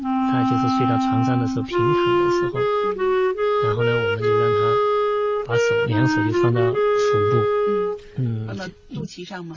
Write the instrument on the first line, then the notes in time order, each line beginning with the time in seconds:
clarinet
0.00 C4
1.70 F4
2.52 G#4
2.95 F#4
3.34 G#4
3.76 A#4
4.19 G#4
5.48 A#4
5.88 D#4
6.30 F4
6.52 F#4
6.72 G#4